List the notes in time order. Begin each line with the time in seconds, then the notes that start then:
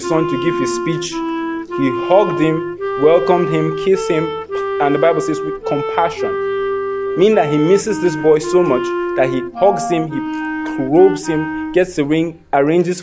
0.00 F4
1.08 E4
1.68 F4
2.77 G4
3.90 A4
4.48 G4
5.60 A4
6.16 G4
7.27 A4
7.84 D#4
8.39 F4
9.51 A#3
10.06 D#4
10.91 D4
11.20 D#4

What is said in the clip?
son to give his speech. He hugged him, welcomed him, kissed him, and the Bible says with compassion. Meaning that he misses this boy so much that he hugs him, he robes him, gets a ring, arranges